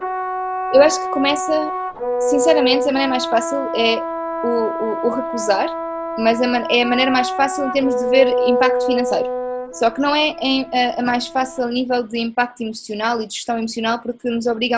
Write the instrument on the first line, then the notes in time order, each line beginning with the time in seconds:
trombone
0.00 F#4
1.98 B3
2.93 E4
6.80 F#4
7.78 B3
9.70 E4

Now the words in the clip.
Eu acho que começa, sinceramente, a maneira mais fácil é o, o, o recusar, mas é a maneira mais fácil em termos de ver impacto financeiro. Só que não é a mais fácil a nível de impacto emocional e de gestão emocional porque nos obriga